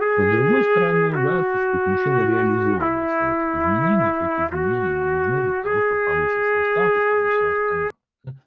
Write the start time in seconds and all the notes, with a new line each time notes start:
0.00 G#4
1.15 F#4
2.80 E4
4.52 F#4
5.64 G#4